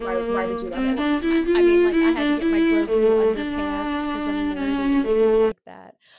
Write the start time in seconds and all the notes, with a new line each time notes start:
0.00 A#3
0.74 C4
0.97 D4
1.22 E4
1.45 F4
1.92 E4
2.16 D4
2.41 E4
2.87 A3
3.36 D4
4.56 C#4
5.04 A3